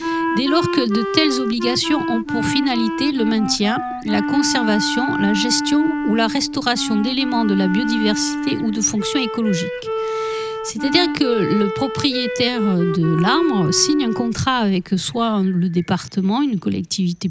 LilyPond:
\new Staff \with { instrumentName = "clarinet" } { \time 4/4 \tempo 4 = 134 e'4 f'4 g'4. f'8 | e'4 d'4 e'4 d'8 c'8 | b4 d'2.~ | d'2. cis'4 |
d'1 | a'4 b'4 a'2 | d'4 a'2 b'4 | a'8 g'8 fis'2. | }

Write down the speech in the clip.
dès lors que de telles obligations ont pour finalité le maintien, la conservation, la gestion ou la restauration d'éléments de la biodiversité ou de fonctions écologiques. C'est-à-dire que le propriétaire de l'arbre signe un contrat avec soit le département, une collectivité